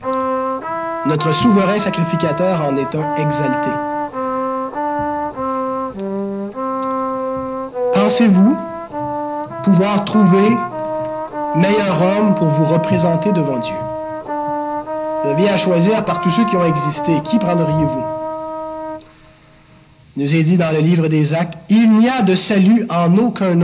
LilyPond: \new Staff \with { instrumentName = "trombone" } { \time 4/4 \tempo 4 = 101 c'4 e'4 f'4 e'4~ | e'4 d'2 c'4 | d'4 c'4 g4 c'4~ | c'4 b4 e'4 d'4 |
e'4 f'4 dis'4 d'4 | dis'1 | d'4 dis'2 f'4~ | f'8 d'8 dis'2. | }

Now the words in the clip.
Notre souverain sacrificateur en est un exalté. Pensez-vous pouvoir trouver meilleur homme pour vous représenter devant Dieu? Vous aviez à choisir par tous ceux qui ont existé. Qui prendriez-vous? Nous est dit dans le livre des Actes, il n'y a de salut en aucun